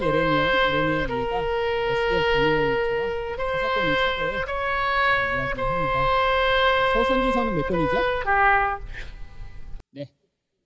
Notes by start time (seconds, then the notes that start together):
0.00 C5
1.08 A#4
3.38 C5
4.46 C#5
5.57 C5
7.72 B4
8.25 G4